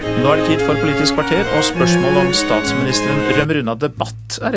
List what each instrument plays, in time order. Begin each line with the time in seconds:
0.00 cello C4, viola D#4, violin G#4 D#5
0.57 viola C#4, cello C#4, violin F5
1.15 cello A#3, violin A#4 F#5
1.42 viola D#4, violin C5
1.72 cello F3, viola F4, violin C#5 G#5
2.01 cello F#3
2.29 cello G#3, viola D#4, violin F#5
2.61 viola C#4
2.87 viola D#4, violin C5 G#5
3.19 violin F#5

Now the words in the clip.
nå er det tid for Politisk kvarter, og spørsmålet om statsministeren rømmer unna debatt er